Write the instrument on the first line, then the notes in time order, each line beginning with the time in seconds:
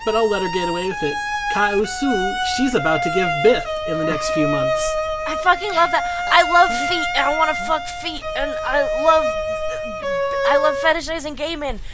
violin
0.00 A#5
0.90 G#5
1.83 F#5
2.76 F5
3.65 D#5
5.45 F5
8.21 D#5
10.02 C#5